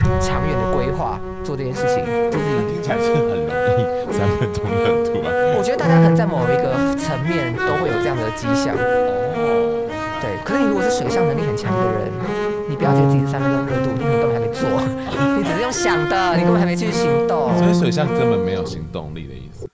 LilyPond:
\new Staff \with { instrumentName = "double bass" } { \time 4/4 \tempo 4 = 103 fis2. b8 ais8 | gis4 ais4 b4 gis4 | ais4 b4 e4 b8 cis'8 | dis'8 e'8 fis'8 f'8 dis'8 cis'8 b4 |
ais4 dis'4 cis'8 b8 ais8 gis8 | fis4 gis4 cis4 cis'8 c'8 | ais4 c'4 cis'8 dis'8 f'4 | f4 ais4 f4 ais4 | }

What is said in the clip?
长远的规划做这件事情。自己听起来是很容易三分钟热度啊。我觉得大家可能在某一个层面都会有这样的迹象。哦，OK，对。可是你如果是水象能力很强的人。你不要觉得自己是三分钟热度，你可能根本还没做，你只是用想的，你根本还没去行动。所以水象根本没有行动力的意思。